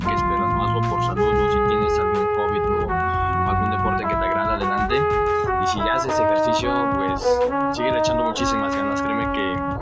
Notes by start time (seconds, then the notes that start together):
0.04 F4
1.15 G#4
2.88 F#4
4.03 E4
4.61 F#4
4.89 G#4
5.47 F#4
5.78 E4
6.08 D#4
6.62 C#4
7.22 B3
7.48 C#4
7.77 D#4
8.35 C#4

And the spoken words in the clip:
¿qué esperas? No hazlo por salud o si tienes algún hobby o, o algún deporte que te agrada, adelante. Y si ya haces ejercicio, pues sigue echando muchísimas ganas. Créeme que